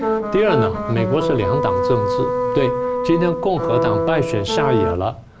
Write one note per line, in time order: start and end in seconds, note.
0.00 0.20 A3
0.20 0.44 G#3
0.46 0.69 A3
0.73 0.95 G#3
0.95 1.17 F#3
1.17 1.38 E3
1.38 3.50 B3
3.55 4.46 E3
4.46 4.93 A3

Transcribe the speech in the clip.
第二呢，美国是两党政治，对，今天共和党败选下野了，